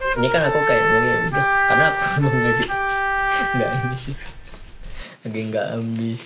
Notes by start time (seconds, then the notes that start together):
0.00 C5
0.15 A#4
0.43 A4
1.31 G4
2.21 A4
2.68 G4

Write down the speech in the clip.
ini kan aku kayak milih ya udah karena aku emang lagi nggak ini sih. Lagi nggak ambis.